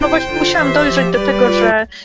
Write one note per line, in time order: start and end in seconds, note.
0.00 0.27 C3
0.00 0.28 E4
0.00 1.13 C5
0.00 0.54 G5
0.28 0.56 D3
0.28 0.59 F4
0.54 0.86 E3
0.54 1.12 E5
0.61 1.45 G4
0.90 1.14 F3
1.14 1.72 G3
1.14 1.72 B4
1.14 1.72 D5
1.45 1.72 F4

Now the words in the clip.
No właśnie musiałam dojrzeć do tego, że